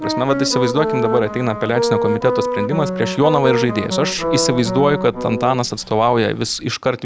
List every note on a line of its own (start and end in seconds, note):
0.00 0.24 D#4
0.25 0.49 C#4
0.49 0.73 B3
0.73 1.22 A3
1.23 1.72 G#3
1.73 2.19 A#3
2.19 2.68 B3
2.69 3.18 F#3
3.21 3.41 B3
3.41 3.65 A#3
3.67 3.88 G#3
3.88 4.13 F#3
4.18 4.63 E3
4.63 5.12 F#3
5.12 5.60 B2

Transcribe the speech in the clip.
prasme, vad įsivaizduokim, dabar ateina apeliacinio komiteto sprendimas prieš Jonavą ir žaidėjus. Aš įsivaizduoju, kad Antanas atstovauja vis, iškart